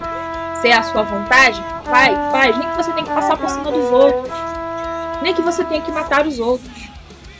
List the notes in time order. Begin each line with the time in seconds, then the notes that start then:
0.00 E4
1.84 D4
2.44 E4
3.05 D4
3.37 C#4
3.69 B3
4.28 E4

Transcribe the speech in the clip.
Se é a sua vontade, vai, faz. Nem que você tenha que passar por cima dos outros. Nem que você tenha que matar os outros.